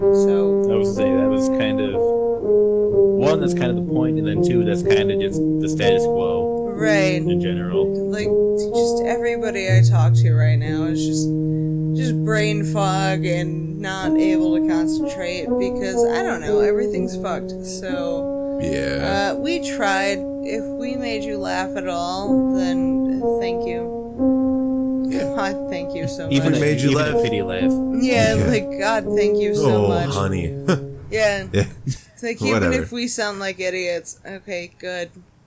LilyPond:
\new Staff \with { instrumentName = "tuba" } { \time 4/4 \tempo 4 = 62 g4 c'4 ais8 gis8 g8 f8 | dis8 f8 g8 dis8 ais4 dis8 f8 | g8 gis8 ais4 ais,4 dis4~ | dis2~ dis8 dis'4 cis'8 |
b8 ais8 gis8 fis4 cis'4.~ | cis'2. c'4 | ais4 c'4 cis'2 | ais8 c'8 cis'4 gis4 cis4 | }